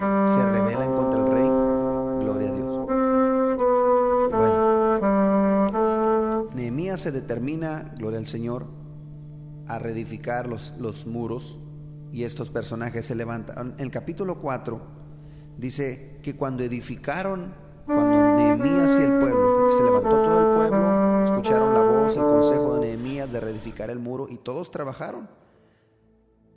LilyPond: \new Staff \with { instrumentName = "bassoon" } { \time 4/4 \tempo 4 = 84 g4 c2. | c'4 b4 a4 g4 | a4 d2.~ | d1~ |
d1~ | d1~ | d4 d'4 cis'4 b4 | a4 g4 a4 d4 | }